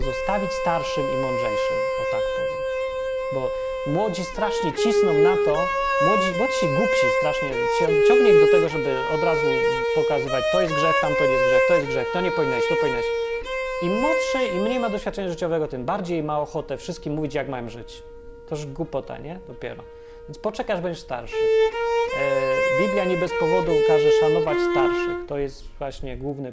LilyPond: \new Staff \with { instrumentName = "violin" } { \time 4/4 \tempo 4 = 76 c''1~ | c''4. ais'8 gis'4 cis''4 | c''4. ais'8 gis'4 ais'4~ | ais'4 dis''8 cis''8 c''4 ais'4~ |
ais'4 c''2 ais'4~ | ais'1~ | ais'2. a'8 ais'8 | c''4. ais'8 a'4 f'4 | }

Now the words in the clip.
zostawić starszym i mądrzejszym, o tak powiem. Bo młodzi strasznie cisną na to, młodzi, młodzi głupsi strasznie ciągnie ich do tego, żeby od razu pokazywać, to jest grzech, tamto jest grzech, to jest grzech, to nie powinieneś, to powinieneś. Im młodszy, im mniej ma doświadczenia życiowego, tym bardziej ma ochotę wszystkim mówić, jak mają żyć. To już głupota, nie? Dopiero. Więc poczekasz, będziesz starszy. E, Biblia nie bez powodu każe szanować starszych. To jest właśnie główny